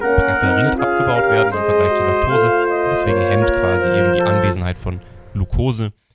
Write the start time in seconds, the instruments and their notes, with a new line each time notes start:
0.00 tuba A#3, horn C#4, trumpet A#4, clarinet F#5
0.39 tuba C4, horn D#4
0.74 tuba C#4, horn F4, trumpet G#4, clarinet F5
1.14 horn G4, trumpet A#4
1.51 tuba G#3, horn G#4, trumpet C5, clarinet D#5
1.88 horn F#4
2.28 tuba A3, horn F4, clarinet F5
2.69 clarinet D#5
3.05 tuba A#3, clarinet C#5
3.41 trumpet A#4
3.78 tuba F3, clarinet C5
4.18 trumpet A4